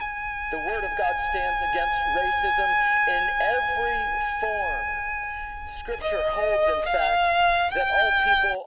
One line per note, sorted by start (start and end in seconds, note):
0.00 6.00 G#5
6.01 6.85 D#5
6.85 7.70 F5
7.70 8.55 G5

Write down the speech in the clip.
The Word of God stands against racism in every form. Scripture holds, in fact, that all people